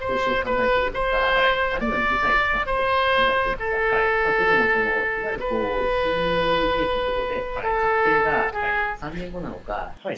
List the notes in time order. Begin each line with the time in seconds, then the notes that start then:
0.00 C5
0.45 B4
0.94 C5
1.80 D5
2.66 C5
3.59 A4
5.39 B4
7.63 A4
8.53 G#4